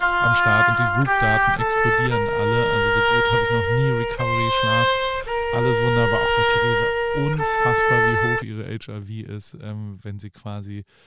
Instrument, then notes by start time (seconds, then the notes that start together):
oboe
0.00 F4
1.05 G4
1.57 A4
2.10 A#4
4.18 C5
5.26 A#4
7.38 A4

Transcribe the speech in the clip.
am Start und die Whoop-Daten explodieren alle. Also so gut habe ich noch nie Recovery, Schlaf, alles wunderbar. Auch bei Theresa unfassbar, wie hoch ihre HIV ist, ähm, wenn sie quasi